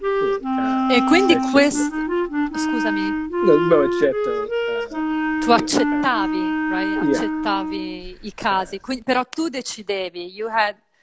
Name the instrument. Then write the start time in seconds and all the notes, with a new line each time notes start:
clarinet
0.00 G4
0.40 C4
1.70 D4
1.89 D#4
2.07 F4
2.28 D4
2.50 D#4
3.29 F4
4.08 G#4
4.47 A#4
4.90 D#4
5.69 D4
6.09 D#4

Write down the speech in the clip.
io, e quindi questo... Scusami. Non, non accetto tu accettavi, right? Accettavi yeah. i casi, Quindi, però tu decidevi, you had